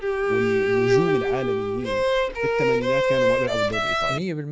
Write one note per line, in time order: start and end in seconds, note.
0.00 1.84 G4
1.84 2.30 C5
2.35 2.81 A#4
2.81 3.47 C5
3.47 3.70 D5
3.72 4.18 E5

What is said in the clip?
والنجوم العالميين في الثمانينات كانوا ما بيلعبوا الدوري الإيطالي.